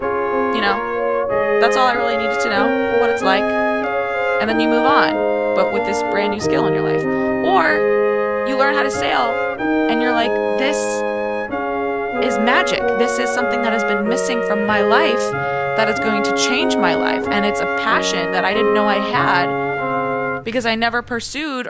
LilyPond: <<
  \new Staff \with { instrumentName = "trumpet" } { \time 4/4 \tempo 4 = 94 cis''2 dis''4 f''4 | g''4 gis''4 f''4 g''4 | f''2 dis''2~ | dis''2 f''4 g''4 |
gis''2 f''2 | fis''4 f''4 dis''2 | f''2 fis''4 f''4 | dis''2 f''2 | }
  \new Staff \with { instrumentName = "horn" } { \time 4/4 gis'4 ais'8 cis''4 c''8 cis''4~ | cis''4 dis''4 cis''8 c''8 ais'4 | c''4 ais'8 gis'8 g'2 | c''2 cis''8 c''8 ais'4 |
c''2 gis'4 cis''4~ | cis''2. c''4 | cis''4 gis'2. | ais'4 gis'2. | }
  \new Staff \with { instrumentName = "trombone" } { \time 4/4 f'2 gis'2 | ais'4 gis'2 dis'4~ | dis'4 d'4 ais4 dis'4 | gis'2. dis'4~ |
dis'2 cis'4 gis'4 | fis'4 gis'4 ais'4 gis'4~ | gis'4 cis'4 dis'4 cis'4~ | cis'4 c'4 cis'4 c'4 | }
  \new Staff \with { instrumentName = "tuba" } { \time 4/4 cis'8 c'8 ais4 gis4 cis'4 | c'8 ais8 c'4 cis'4 dis'4 | gis4 ais4 dis4 c'4 | gis2 cis'4 dis'4 |
gis2 cis'4 b4 | ais4 gis4 fis4 gis4 | cis4 cis'4 c'4 cis'4 | fis4 gis4 cis2 | }
>>